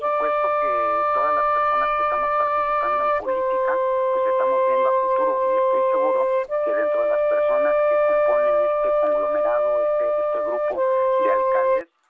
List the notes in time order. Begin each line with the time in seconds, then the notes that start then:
0.00 D5
3.24 C5
6.48 D5
10.74 C5